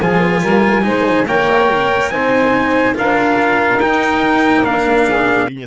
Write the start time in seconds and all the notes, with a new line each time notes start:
0.00 F3 F4 G#4 G#5
0.41 G3 A#4
0.82 G#3 D#4 C5
1.25 A#3 A#4 C#5 G5
2.09 C4 D#4 C5 G#5
2.94 D4 F4 A#4 F5
3.80 D#4 G5
4.64 A#3 D4 F5
5.05 G#4